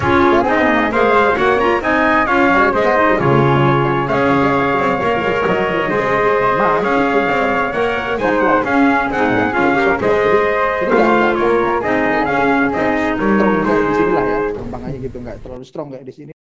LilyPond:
<<
  \new Staff \with { instrumentName = "trumpet" } { \time 4/4 \tempo 4 = 132 cis''4 dis''4 f''4 fis''8 ais''8 | gis''4 f''4 dis''4 cis''4~ | cis''4 f''2. | dis''2. f''4~ |
f''4 fis''4 gis''8 fis''8 f''4 | fis''4 f''4 dis''2 | f''4 cis''4 dis''4 f''4 | dis''4 cis''4 c''2 | }
  \new Staff \with { instrumentName = "flute" } { \time 4/4 gis'2 c''4 cis''4 | dis''4 cis''4 c''4 gis'4~ | gis'4 cis''2.~ | cis''4 c''2 cis''4~ |
cis''2 c''4 gis'4~ | gis'4. ais'8 c''2~ | c''4 ais'4 gis'2~ | gis'4 ais'4 gis'2 | }
  \new Staff \with { instrumentName = "clarinet" } { \time 4/4 f'4 dis'4 gis'4 fis'8 f'8 | dis'4 f'8 fis'8 gis'8 dis'8 f'4~ | f'4 gis'2 ais'4~ | ais'4 gis'2.~ |
gis'4 ais'4 dis'4 cis'4 | dis'4 f'8 g'8 gis'2 | f'2 dis'4 cis'4 | dis'1 | }
  \new Staff \with { instrumentName = "double bass" } { \time 4/4 cis'4 c'4 ais8 gis8 ais4 | c'4 cis'4 gis4 cis4~ | cis4 cis'4. c'8 ais8 gis8 | fis4 gis2 cis'4 |
c'4 ais4 gis4 cis'4 | c'4 cis'4 gis2 | a4 ais4 c'4 cis'4 | c'4 g4 gis2 | }
>>